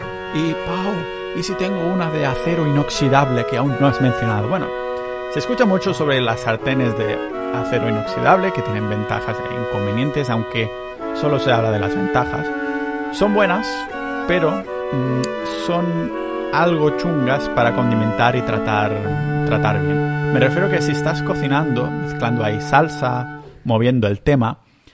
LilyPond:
<<
  \new Staff \with { instrumentName = "clarinet" } { \time 4/4 \tempo 4 = 82 cis''2 dis''2 | e''4 fis''4 dis''2~ | dis''4 cis''4 e''2 | dis''2. e''4 |
fis''2 g''4 fis''8 e''8 | d''2 cis''4 d''4 | e''2 fis''2~ | fis''1 | }
  \new Staff \with { instrumentName = "violin" } { \time 4/4 ais'2 b'2~ | b'4 cis''4 b'2~ | b'4 gis'4 fis'8 gis'8 ais'4 | b'2. a'4~ |
a'2 b'4 cis''4 | b'2 fis'2 | b'4 a'2.~ | a'1 | }
  \new Staff \with { instrumentName = "clarinet" } { \time 4/4 fis'1 | gis'4 fis'2.~ | fis'4 e'8 dis'8 cis'4 fis'4~ | fis'2. e'4 |
d'2. cis'4 | fis'4 e'2 d'4~ | d'4 cis'4 d'2~ | d'1 | }
  \new Staff \with { instrumentName = "double bass" } { \time 4/4 fis2 b4 ais4 | gis4 ais4 b2 | b,4 cis'8 b8 ais8 gis8 fis4 | b2. cis'4 |
d'4 cis'4 b4 ais4 | b8 a8 gis4 ais4 b8 a8 | g4 a4 d2~ | d1 | }
>>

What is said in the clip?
Y, Pau, ¿y si tengo una de acero inoxidable que aún no has mencionado? Bueno, se escucha mucho sobre las sartenes de acero inoxidable que tienen ventajas e inconvenientes, aunque solo se habla de las ventajas. Son buenas, pero mm, son algo chungas para condimentar y tratar, tratar bien. Me refiero que si estás cocinando, mezclando ahí salsa, moviendo el tema,